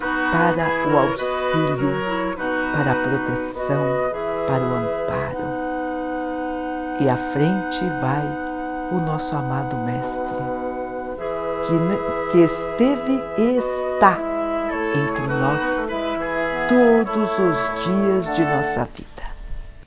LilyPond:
<<
  \new Staff \with { instrumentName = "flute" } { \time 4/4 \tempo 4 = 102 b'4. cis''8 dis''4 cis''4 | b'2 dis''4 e''4~ | e''4 fis''2.~ | fis''1~ |
fis''2. e''4~ | e''2. dis''4 | e''4 cis''4 b'4 e''4~ | e''4 cis''2 fis''4 | }
  \new Staff \with { instrumentName = "oboe" } { \time 4/4 fis'4 gis'8 ais'8 b'4 ais'4 | fis'2 b'2~ | b'1~ | b'1~ |
b'1~ | b'1~ | b'4 a'8. gis'16 fis'4 b'8 gis'8~ | gis'4 e'2 a'4 | }
  \new Staff \with { instrumentName = "clarinet" } { \time 4/4 dis'4 e'4 fis'4. e'8 | dis'2 fis'4 gis'4~ | gis'4 dis'2.~ | dis'1~ |
dis'2. gis'4~ | gis'2. fis'4 | e'2 dis'4 e'4 | b4 a2. | }
  \new Staff \with { instrumentName = "bassoon" } { \time 4/4 b4 e4 b4 fis4 | b,2 b4 e4~ | e4 b2.~ | b1~ |
b4 b,2 e4~ | e2. b4 | gis4 a4. b16 a16 gis8 e8~ | e4 a4 a,4 d4 | }
>>